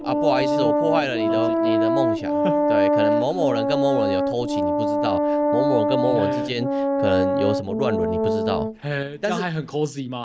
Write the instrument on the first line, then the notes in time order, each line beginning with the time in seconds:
horn
0.00 D4
1.09 E4
2.18 D4
3.28 C#4
4.39 D4
6.54 C#4
7.66 A3